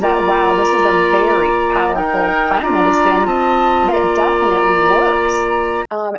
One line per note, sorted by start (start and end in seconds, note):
0.00 1.96 A#3
0.00 1.94 F4
0.00 1.96 D5
0.00 1.94 A#5
1.94 2.59 D#4
1.94 2.61 D#4
1.94 2.61 A#4
1.94 2.60 G5
2.61 3.25 D4
2.61 5.85 F4
2.61 3.27 D5
2.61 3.25 A#5
3.25 3.89 C4
3.25 3.91 D#5
3.25 3.90 A5
3.89 5.85 A#3
3.89 5.85 D5
3.89 5.85 A#5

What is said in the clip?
that, wow, this is a very powerful plant medicine that definitely works. Um,